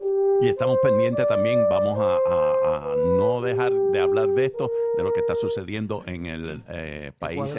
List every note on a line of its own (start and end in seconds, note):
0.00 0.56 G4
0.56 1.12 C5
1.12 1.94 D5
1.94 2.79 C5
2.82 3.39 B4
3.40 4.53 G4
4.53 5.67 A#4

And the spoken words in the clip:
Y estamos pendientes también, vamos a, a- a no dejar de hablar de esto, de lo que está sucediendo en el eh, país Ecuador.